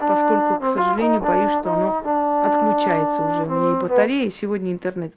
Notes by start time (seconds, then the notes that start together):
0.00 D4
0.60 C4
0.76 F4
1.00 D#4
1.23 D4
1.64 D#4
2.04 D4
3.47 C4
3.87 B3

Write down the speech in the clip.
поскольку, к сожалению, боюсь, что оно отключается уже. У меня и батарея, сегодня интернет